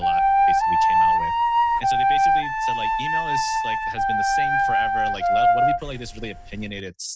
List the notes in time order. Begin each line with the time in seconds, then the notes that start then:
0.00 G5
0.59 A5
1.18 A#5
1.81 G5
2.41 A5
3.95 G5
5.19 F5